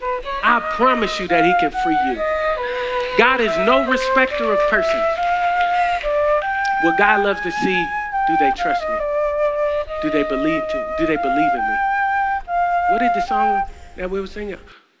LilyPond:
\new Staff \with { instrumentName = "flute" } { \time 4/4 \tempo 4 = 140 b'8 cis''8 dis''2 f''4 | fis''4 dis''4 b'2 | e''4 c''4 d''4 e''4 | f''2 d''4 g''4~ |
g''4 gis''2 g''4 | f''8 dis''8 d''2 dis''4~ | dis''2 f''4 g''4~ | g''4 f''2 g''4 | }